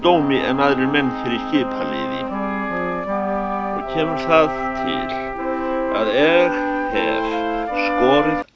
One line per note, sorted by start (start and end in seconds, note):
0.00 1.54 G#2
0.00 3.07 C4
0.00 2.31 D#4
0.00 1.52 G#4
1.52 2.29 G#3
1.52 2.28 C5
2.28 2.68 G3
2.28 3.07 G#4
2.28 3.80 D5
2.68 3.05 F3
3.05 3.82 G3
3.05 3.83 B3
3.05 6.89 G4
3.80 5.37 C3
3.80 5.34 C4
3.80 5.34 E5
5.34 6.14 C4
5.34 6.11 E4
5.34 6.14 C5
6.14 6.93 B3
6.14 6.90 D4
6.14 7.29 G5
6.89 7.68 A3
6.89 7.67 E4
6.89 7.66 C5
7.30 8.42 F5
7.67 8.42 B3
7.67 8.42 D4
7.67 8.42 D5